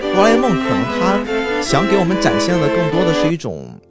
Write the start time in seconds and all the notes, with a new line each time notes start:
0.00 B3 D4 G4 D5
0.42 C4 E5
0.62 A4
0.81 G#3 B3 B4
1.25 A3 C4 A4 F5
1.44 B3 D4
1.64 C4 E4 G4 E5
1.87 A4
2.07 G#3 B4 D5
2.48 A3 A4 C5
2.89 B3 D4 D5
3.11 G#4